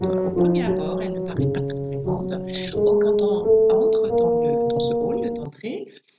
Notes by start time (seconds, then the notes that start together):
0.00 F#3
0.36 F3
0.65 F#3
1.37 C#3
2.05 F#3
2.75 G#3
3.44 A3
4.09 A#3